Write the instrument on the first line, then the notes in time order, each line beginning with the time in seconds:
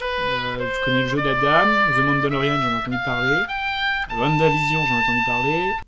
oboe
0.00 B4
0.59 C5
1.17 D5
2.29 E5
2.91 F5
3.48 G5
4.09 A5